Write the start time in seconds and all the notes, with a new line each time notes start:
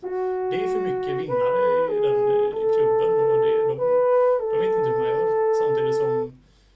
0.03 F#4
1.28 B4
1.88 G#4
2.52 A4
3.78 B4
4.39 A4